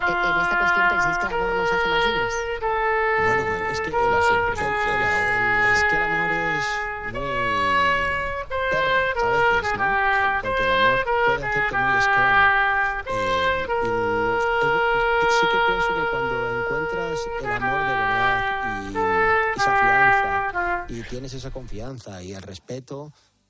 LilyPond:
\new Staff \with { instrumentName = "oboe" } { \time 4/4 \tempo 4 = 92 f'2 ais'2 | a'2 ais'4 gis'4~ | gis'2. cis''4~ | cis''4 c''4 ais'8. gis'16 g'4 |
c''4 ais'8 gis'8 g'2 | c''4 ais'2.~ | ais'2~ ais'8. gis'16 g'4~ | g'4 a'4 g'4. f'8 | }